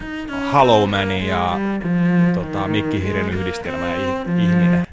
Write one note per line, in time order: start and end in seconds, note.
0.00 0.28 D#4
0.28 0.58 C#4
0.61 0.89 C4
0.89 1.20 A#3
1.20 1.50 G#3
1.50 1.80 G3
1.83 2.40 F3
2.40 3.01 D#3
3.01 3.32 G#3
3.34 3.64 A#3
3.66 4.26 C4
4.26 4.85 F3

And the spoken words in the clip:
Hollow Man ja tota, Mikkihiiren yhdistelmä ja ih- ihminen.